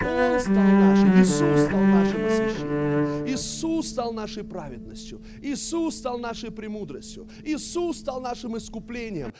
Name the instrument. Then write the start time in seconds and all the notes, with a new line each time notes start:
cello
0.02 B3
0.45 G3
1.06 F#3
1.27 D3
1.70 G3
2.12 A3
2.57 D3
3.39 A3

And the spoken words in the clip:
Он стал нашей, Иисус стал нашим освящением. Иисус стал нашей праведностью. Иисус стал нашей премудростью. Иисус стал нашим искуплением,